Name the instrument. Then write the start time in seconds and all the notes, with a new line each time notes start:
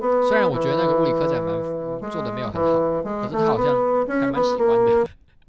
bassoon
0.00 B3
0.52 E3
2.00 G#3
2.54 E3
3.03 G#3
3.32 A3
3.55 B3
4.07 C#4
4.34 B3
4.58 A#3